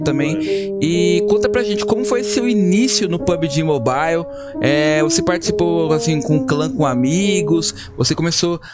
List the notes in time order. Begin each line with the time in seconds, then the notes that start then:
0.00 D#4
0.45 G3
0.92 G#3
3.19 C#4
4.54 D#4
4.95 E4
5.44 G#3
5.85 A#3
6.29 C4
6.78 C#4
7.22 G#3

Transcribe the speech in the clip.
também. E conta pra gente como foi seu início no PUBG Mobile. É, você participou assim com clã com amigos, você começou